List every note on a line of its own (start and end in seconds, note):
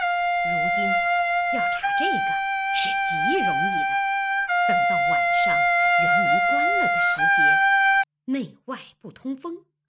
0.00 1.79 F5
1.82 4.48 G5
4.48 7.16 F5
7.17 8.04 G5